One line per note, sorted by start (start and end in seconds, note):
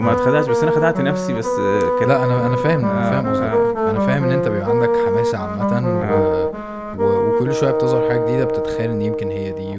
0.00 0.46 B3
0.46 0.93 A#3
0.93 1.40 F#3
1.42 2.81 B3
2.81 3.22 G3
3.22 3.45 C4
3.50 3.74 A#3
3.74 3.94 A3
3.94 4.17 G3
4.18 4.64 F3
4.64 5.34 A#3
5.37 5.58 G#3
5.58 5.81 G3
5.81 6.04 F3
6.07 6.51 D#3
6.51 6.97 G#3
6.97 7.43 A#3
7.43 9.76 D#3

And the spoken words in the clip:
ما اتخدعش بس أنا خدعت نفسي بس آه، كانت لا أنا أنا فاهم آه، فاهم قصدك آه. أنا فاهم إن أنت بيبقى عندك حماسة عامة و... آه. و... وكل شوية بتظهر حاجة جديدة بتتخيل إن يمكن هي دي.